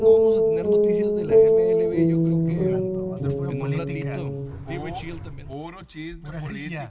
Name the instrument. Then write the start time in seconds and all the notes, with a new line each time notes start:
tuba
0.00 A3
0.62 G#3
1.28 A3
1.92 E3
2.58 F#3
3.19 C#3